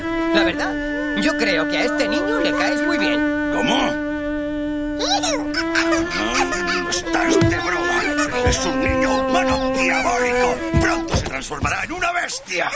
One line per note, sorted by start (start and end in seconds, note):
0.00 0.50 E4
0.51 5.54 D4
5.54 6.02 E4
6.02 7.03 F4
7.04 7.51 E4
7.51 8.02 F4
8.04 8.29 D4
8.30 8.55 B3
8.56 10.06 C4
10.06 10.56 B3
10.57 11.07 E4